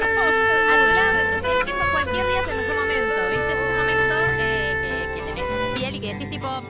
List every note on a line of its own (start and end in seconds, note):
0.00 1.42 A4
1.42 1.63 B4
1.66 2.06 C#5
2.06 2.47 B4
2.49 5.37 A4
5.37 5.78 B4